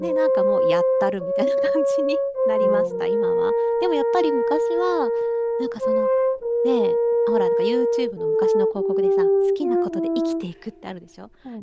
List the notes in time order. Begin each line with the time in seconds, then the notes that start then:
0.00 C5
1.18 C#5
2.34 C5
2.90 A#4
5.79 C5
6.41 A#4
8.16 A4
8.76 G4
9.60 F4
9.88 E4